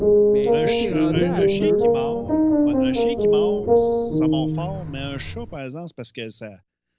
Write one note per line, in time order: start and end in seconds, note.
0.00 0.45 G#3
0.46 0.90 A#3
0.90 1.13 D#3
1.14 1.37 F3
1.37 1.59 G3
1.59 1.80 G#3
1.80 2.25 A#3
2.28 2.50 D#4
2.50 2.72 D4
2.72 2.95 C4
2.95 3.17 A#3
3.17 3.63 G#3
3.67 4.10 A#3
4.10 4.55 D#3